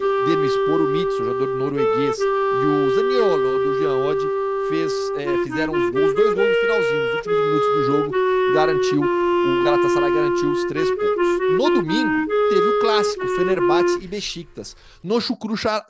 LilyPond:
\new Staff \with { instrumentName = "clarinet" } { \time 4/4 \tempo 4 = 137 g'1 | a'4 g'2.~ | g'1 | f'8 dis'8 f'8 g'8 gis'8 ais'4.~ |
ais'8 gis'2 fis'4.~ | fis'8 f'2.~ f'8~ | f'8 fis'8 gis'8 f'8 fis'8 f'8 dis'4 | gis'2 fis'4 f'4 | }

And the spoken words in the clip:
Demirspor, o Mitsu, jogador norueguês, e o Zaniolo, do Jean Oddi, fez, é, fizeram os gols, dois gols no finalzinho, nos últimos minutos do jogo, garantiu, o Galatasaray garantiu os três pontos. No domingo, teve o clássico, Fenerbahçe e Besiktas. No Chukru